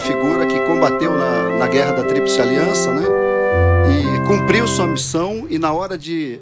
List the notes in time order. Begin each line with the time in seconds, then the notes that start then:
0.00 C4 G4 E5
1.01 F3 A4 D5
1.49 E5
1.76 F5
2.01 G3 G4 E5
2.51 F3
3.00 G3 B3 D5
3.51 F2 F4
3.99 C3 G3 E4 C5